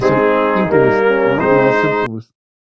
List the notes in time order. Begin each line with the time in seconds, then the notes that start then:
0.00 G#3 C4 D#4 G#4
0.67 G3 A#3 A#4
1.04 C#4
1.39 G#3 C4 D#4 C5
1.73 D#4